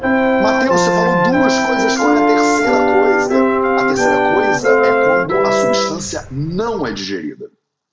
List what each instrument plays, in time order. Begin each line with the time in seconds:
0.00 tuba C4, trombone E4, horn C5, trumpet G5
0.69 tuba F3, trombone F4, trumpet A5
1.32 tuba C4, trombone E4, trumpet G5
1.66 horn A#4
1.97 tuba D4, trombone F4, horn A4, trumpet F5
2.64 tuba B3, trombone D4, horn G4
3.29 tuba C4, trombone C4, trumpet E5
3.62 trumpet F5
3.96 tuba B3, trombone D4, trumpet G5
4.61 tuba A3, trombone C4, horn C5, trumpet F5
5.28 tuba G3, trombone E4, horn B4, trumpet E5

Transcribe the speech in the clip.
Mateus, você falou duas coisas. Qual é a terceira coisa? A terceira coisa é quando a substância não é digerida.